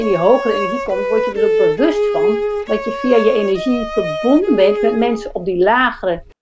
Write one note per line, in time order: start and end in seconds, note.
0.00 0.88 C#5
0.90 1.34 B4
1.35 1.77 A4
1.77 2.66 G#4
2.67 3.55 C#5
3.55 4.42 D#5
4.42 5.30 G#4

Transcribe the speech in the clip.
in die hogere energie komt, word je dus ook bewust van dat je via je energie verbonden bent met mensen op die lagere